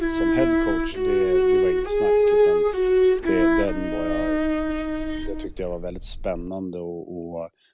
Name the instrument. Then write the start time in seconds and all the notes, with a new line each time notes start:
viola
0.00 E4
0.95 F#4
1.85 G#4
2.73 F#4
3.24 E4
3.66 D#4